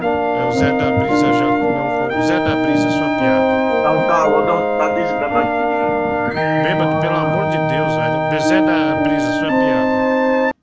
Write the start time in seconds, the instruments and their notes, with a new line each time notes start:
0.00 tuba A#3, trombone D4, horn A#4, trumpet F5
0.53 tuba C4, trombone D#4
1.07 tuba D4, trombone F4
1.59 tuba A#3, trombone D4
2.09 trombone D#4, tuba D#4, trumpet G5
2.65 tuba D4
3.16 tuba C4, horn C5
3.69 tuba A#3
4.21 tuba G#3, trumpet F5
5.27 tuba A#3, trombone D4, horn A#4
6.32 tuba D#3, trombone D#4, trumpet G5
8.41 tuba D#4
8.97 tuba D4
9.48 tuba C4, horn C5, trumpet A5